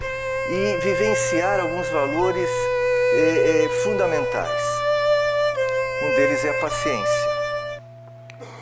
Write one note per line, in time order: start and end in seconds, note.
0.01 2.20 C5
2.20 4.42 B4
4.45 5.56 D5
5.56 6.67 C5
6.68 7.79 D5